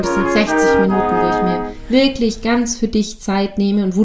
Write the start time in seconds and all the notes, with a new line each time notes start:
0.00 C#3 F4 A#4 C#5
0.23 G#4
0.43 D#3 D#4 G4 A#4
0.64 C#4
0.87 G#2 B3 D#4 G#4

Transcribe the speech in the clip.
Das sind 60 Minuten, wo ich mir wirklich ganz für dich Zeit nehme und wo